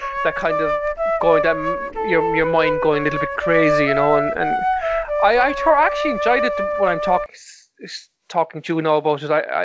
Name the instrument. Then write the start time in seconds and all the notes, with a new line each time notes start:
flute
0.00 C#5
0.47 D5
0.96 E5
1.20 D5
1.43 C#5
1.94 A4
2.41 B4
2.90 C#5
3.40 D5
3.86 E5
4.37 F#5
4.81 E5
5.07 D5
5.34 C#5
5.81 D5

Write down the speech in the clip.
that kind of going that your your mind going a little bit crazy, you know. And, and I I actually enjoyed it when I'm talking s- s- talking to you now about it, I,